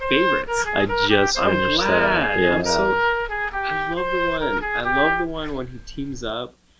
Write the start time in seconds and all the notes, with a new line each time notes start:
0.00 C5
0.47 A#4
0.65 G#4
0.88 A#4
1.09 G4
1.35 C5
1.78 A#4
2.20 G#4
2.64 A#4
3.29 G#4
3.52 G4
3.96 C5
4.40 A#4
4.61 G#4
4.83 G4